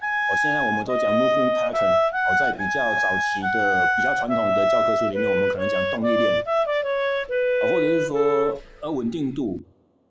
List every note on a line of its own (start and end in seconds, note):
0.00 0.86 G#5
0.86 1.72 D#5
1.72 2.11 E5
2.11 2.54 F#5
2.58 3.41 G#5
3.41 4.27 F#5
4.27 5.13 E5
5.13 5.55 B4
5.56 5.99 C#5
6.01 6.44 D5
6.45 6.66 E5
6.66 6.83 D5
6.83 7.26 C#5
7.28 8.12 B4
8.12 8.54 A4